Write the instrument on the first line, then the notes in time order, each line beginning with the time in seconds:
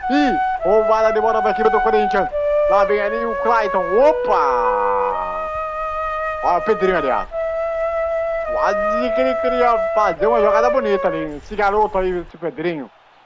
flute
0.00 F#5
0.59 E5
1.15 F#5
2.30 D5
2.87 C#5
4.00 B4
5.12 D#5
7.31 E5
8.44 D#5
9.01 E5
10.18 D5
10.73 C#5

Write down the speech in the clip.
Ih, roubada de bola pra equipe do Corinthians. Lá vem ali o Clayton. Opa! Olha o Pedrinho, aliás. Quase que ele queria fazer uma jogada bonita ali. Esse garoto aí, esse Pedrinho.